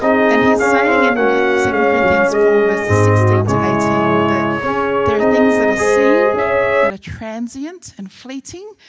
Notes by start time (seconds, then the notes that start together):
0.00 C4 D#4 G#4 D#5
0.59 C#4 F5
0.86 C4
1.15 A#3 C#4 F#4 F#5
1.70 G#3 C#5 F5
2.02 F#3
2.29 G#3 G#4 D#5
2.87 G#2 C4
3.17 F#4
3.46 C#3 G#3 E4 C#5
4.61 C#4 G#4
5.18 C4 D#4 D#5
5.78 G#3 G#4 C5
6.33 C#4 C#5 E5